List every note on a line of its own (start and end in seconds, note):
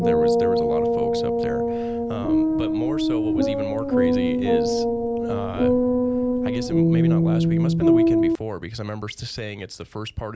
0.00 2.22 A#3
2.24 3.35 D#4
3.37 3.90 C#4
3.90 4.44 B3
4.44 5.56 A#3
5.58 6.69 B3
6.69 7.80 E3
7.80 8.35 E4